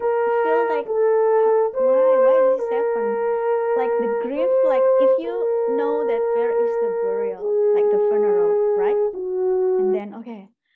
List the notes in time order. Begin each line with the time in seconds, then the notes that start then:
0.00 A#4
0.86 A4
1.73 C5
2.58 A#4
4.35 C5
5.23 A#4
7.38 G#4
9.13 F#4